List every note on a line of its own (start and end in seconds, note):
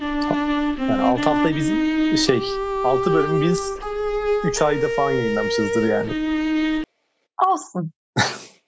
0.00 0.76 D4
0.78 1.16 C4
1.16 1.51 D4
1.51 2.26 D#4
2.26 3.78 G4
3.81 4.56 G#4
4.56 6.08 A#4
6.08 6.84 D#4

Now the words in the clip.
Yani 6 haftayı biz şey 6 bölümü biz 3 ayda falan yayınlamışızdır yani. Olsun.